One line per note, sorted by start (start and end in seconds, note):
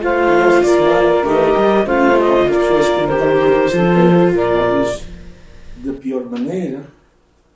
0.00 0.63 A3
0.00 1.24 F4
0.00 0.63 C5
0.00 0.62 F5
0.62 1.23 A#3
0.62 1.85 A#4
0.62 1.24 D5
1.23 1.54 A3
1.23 1.86 G4
1.23 1.87 D#5
1.56 1.86 G3
1.85 2.46 A3
1.85 3.10 F4
1.85 2.47 C5
1.85 2.18 F5
2.19 2.50 D#5
2.46 3.08 A#3
2.46 3.71 A#4
2.46 3.07 D5
3.07 3.70 D#3
3.07 3.70 G4
3.07 4.31 C5
3.70 4.32 F3
3.70 4.94 F4
3.70 4.32 A4
4.32 4.94 A#2
4.32 4.94 A#4
4.32 4.98 D5